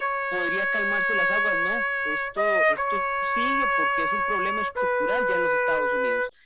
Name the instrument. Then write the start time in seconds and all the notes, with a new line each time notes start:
trumpet
0.00 C#5
2.35 D#5
2.76 C#5
4.75 B4